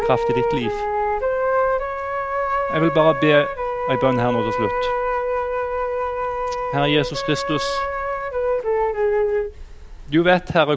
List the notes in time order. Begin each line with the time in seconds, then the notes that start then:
0.00 A#4
0.60 G#4
1.20 C5
1.79 C#5
3.56 B4
7.13 C#5
8.31 B4
8.63 A4
8.93 G#4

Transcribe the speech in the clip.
kraft i ditt liv. Jeg vil bare be ei bønn her nå til slutt. Herre Jesus Kristus, du vet, Herre,